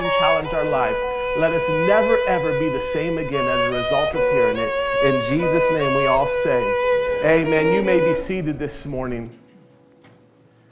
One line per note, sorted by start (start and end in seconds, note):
0.00 0.41 C#5
0.44 3.31 B4
3.32 3.72 C#5
3.72 4.13 D#5
4.14 4.54 B4
4.54 5.37 C#5
5.38 5.78 B4
5.78 6.19 C#5
6.20 7.43 B4
7.43 7.84 A#4
7.84 8.25 B4